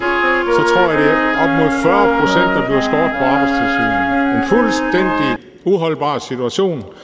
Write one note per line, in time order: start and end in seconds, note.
0.00 0.18 C#4
0.00 0.89 F4
0.00 0.44 G#4
0.00 0.91 C#5
0.21 0.43 C4
0.45 0.90 A#3
0.45 0.88 A#4
0.88 1.35 C4
0.88 1.34 D#4
0.88 1.78 G#4
0.88 1.34 D#5
1.34 2.68 C#4
1.34 1.79 C#4
1.34 2.23 F5
1.81 2.24 A#3
1.81 2.70 A#4
2.24 2.68 F#3
2.24 3.11 D#5
2.68 3.11 G#3
2.68 3.14 C4
2.68 4.94 G#4
3.11 4.01 C#3
3.11 4.48 C#4
3.11 4.23 F5
4.08 4.46 C#4
4.23 4.46 F#5
4.46 4.91 C4
4.46 5.36 D#4
4.46 5.36 G#5
4.94 5.36 G#3
4.94 5.36 C5